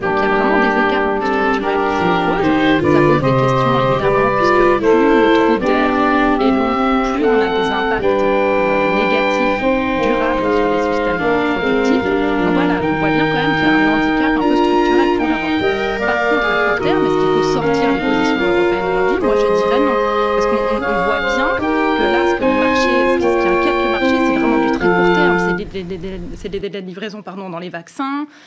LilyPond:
<<
  \new Staff \with { instrumentName = "oboe" } { \time 4/4 \tempo 4 = 75 g'4. a'8 ais'4 c''8 d''8 | dis''4 d''4 c''4 d''4 | e''4 fis''4 g''2~ | g''4 f''2. |
g''2 ais''4 g''4 | f''4 dis''4 f''2 | dis''2 f''4 g''4 | gis''4 g''2 f''4 | }
  \new Staff \with { instrumentName = "saxophone" } { \time 4/4 d'2 g'4. b'8 | c''4 b'4 a'4 g'4~ | g'4 a'4 b'2 | c''2 ais'2~ |
ais'2.~ ais'8 dis''8 | d''4 ais'4. a'8 ais'4 | c''2 cis''8 c''8 ais'4 | c''4 cis''4 c''8 ais'8 a'4 | }
  \new Staff \with { instrumentName = "viola" } { \time 4/4 ais4. c'8 d'4 dis'8 f'8 | g'4. f'8 e'4 d'4 | c'2 d'2 | dis'2 d'8 c'8 d'4 |
dis'2 f'4 dis'8 ais'8~ | ais'8 gis'8 fis'4 cis'8 dis'8 f'8 fis'8 | gis'2. g'8 f'8 | dis'8 f'4. e'4 f'4 | }
  \new Staff \with { instrumentName = "tuba" } { \time 4/4 g2~ g8 f8 dis8 d8 | c4 g4 a4 b4 | c'4 a4 g2 | c'8 ais8 gis4 ais8 gis8 g8 f8 |
dis4 dis'4 d'4 dis'8 g8 | ais4 dis4 ais8 c'8 cis'4 | gis2 cis'4 dis'8 cis'8 | c'4 ais4 c'4 f4 | }
>>